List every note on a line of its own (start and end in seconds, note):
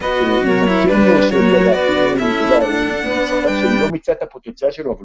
0.00 0.41 B3
0.00 0.66 F#4
0.00 0.44 B4
0.00 0.44 D#5
0.42 0.86 F#3
0.42 0.86 A#4
0.42 0.87 C#5
0.66 0.88 E4
0.86 1.30 G3
0.86 1.30 D4
0.86 1.30 B4
0.86 1.29 B4
1.29 1.72 F#3
1.29 2.16 F#4
1.29 1.72 A#4
1.29 1.72 C#5
1.72 2.16 B3
1.72 2.15 B4
1.72 2.15 D5
2.18 2.62 C#4
2.18 2.61 E4
2.18 3.05 A4
2.18 2.60 E5
2.60 3.90 D4
2.60 3.04 D4
2.60 3.46 F#5
3.04 3.47 B3
3.04 3.90 B4
3.46 3.90 G3
3.46 3.90 G5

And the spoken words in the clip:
אה, עם מוטיניו, שלדעתי, אתה יודע, הוא, הוא שחקן שלא מיצה את הפוטנציאל שלו, אבל